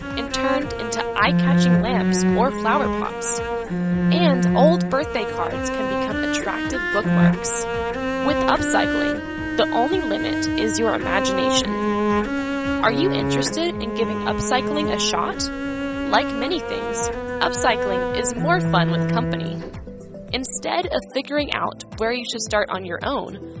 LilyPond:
\new Staff \with { instrumentName = "cello" } { \time 4/4 \tempo 4 = 98 cis'8 c'8 ais4 f4 fis4 | gis4 ais4 f2 | ais4 c'4 d'8 dis'8 f'8 f8 | ais4 c'4 d'4 dis'4~ |
dis'2 c'4 gis4 | cis'4 cis4 gis2~ | gis4 cis'2 ais4 | b2 e2 | }